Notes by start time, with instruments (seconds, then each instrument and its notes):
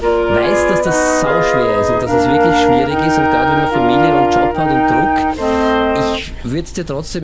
0.00 bassoon A#3, clarinet F4, oboe A#4, flute D5
0.41 bassoon B3, oboe G#4
0.83 clarinet D#4, oboe F#4, flute D#5
1.24 oboe F4, clarinet G#4
1.65 oboe D#4
2.05 bassoon A#3, clarinet D4, oboe A#4, flute F5
2.89 bassoon D#4, clarinet D#4, flute G5
3.70 bassoon D4, clarinet F4, flute F5
4.52 bassoon D#4, clarinet D#4, flute G5
5.36 bassoon A3, clarinet C4, oboe C5, flute D#5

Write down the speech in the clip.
weiß, dass das sauschwer ist und dass es wirklich schwierig ist. Und gerade wenn man Familie und Job hat und Druck, ich würde es dir trotzdem